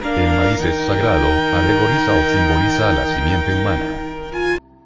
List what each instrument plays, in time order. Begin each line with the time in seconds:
0.00 cello A#3, viola D4, violin A#4 F5
0.57 cello D#3, viola D#4, violin G5
4.32 viola F4, violin G#5